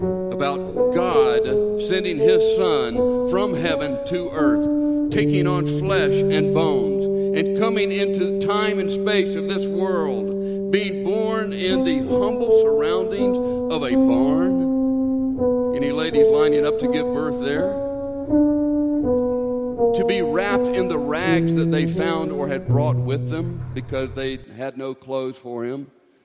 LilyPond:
\new Staff \with { instrumentName = "tuba" } { \time 4/4 \tempo 4 = 82 fis4 b8 a8 gis4 a4 | b4 cis'4 d'4 d4 | g1~ | g1 |
c'8 b8 a4 b4 c'4~ | c'4 b4 a4 b4 | cis'4 d'4 b4 ais4 | b4 e4 fis4 b,4 | }